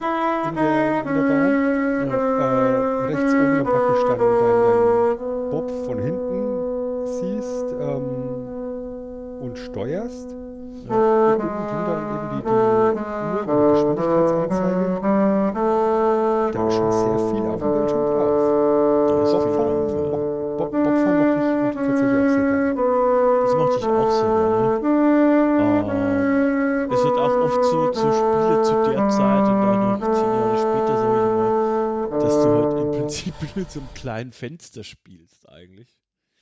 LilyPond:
\new Staff \with { instrumentName = "bassoon" } { \time 4/4 \tempo 4 = 58 e'8 dis'8 cis'4 c'4 cis'8 b8 | ais4 b2.~ | b2~ b8 a8 gis4 | a8 gis8 d8 e8 fis8 g8 a4 |
a,4 d2. | d'4 cis'4 b4 a4 | d'4 cis'4 b4 a4 | g4 a2 d4 | }